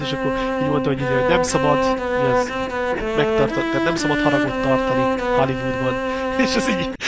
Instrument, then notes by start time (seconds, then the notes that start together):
cello
0.00 C4
0.99 B3
1.49 C4
1.98 B3
2.48 C4
2.70 B3
3.00 A3
3.48 E4
3.98 D4
4.48 C4
5.19 B3
5.43 C4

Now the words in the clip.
és akkor így mondta, hogy, izé, hogy nem szabad, mi az, megtartani, tehát nem szabad haragot tartani Hollywoodban. És ez így,